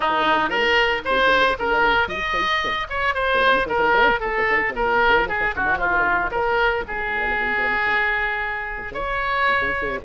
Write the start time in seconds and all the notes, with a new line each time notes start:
0.00 D#4
0.49 A#4
1.04 C5
1.58 A#4
2.08 D#5
2.89 C#5
3.14 C5
3.68 A#4
4.20 A4
4.75 A#4
5.28 G#4
5.55 F#4
5.78 F4
6.31 A#4
6.87 G#4
8.93 C#5